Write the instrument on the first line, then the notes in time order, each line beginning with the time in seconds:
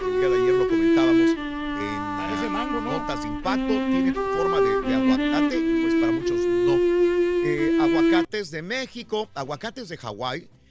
viola
0.00 F#4
0.69 E4
1.35 D4
3.43 C4
4.14 G4
4.82 C4
5.16 D4
5.52 E4
6.20 F4
7.57 E4